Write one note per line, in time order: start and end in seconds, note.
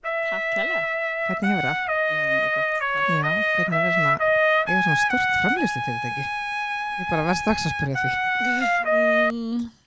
0.04 1.42 E5
1.42 1.87 F#5
1.87 2.80 D#5
2.80 3.22 C#5
3.22 3.69 D#5
3.71 4.17 E5
4.19 4.65 D#5
4.66 5.10 G#5
5.10 5.56 F#5
5.56 7.89 G#5
7.94 8.60 F#5
8.60 8.84 F5
8.84 9.30 D#5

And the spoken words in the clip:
Takk hella. Hvernig hefur það? Já, er mjög gott. Takk. Já, hvernig er að vera svona, eiga svona stort framlýslu fyrirtæki? Ég bara verð strax að spyrja því. Mm,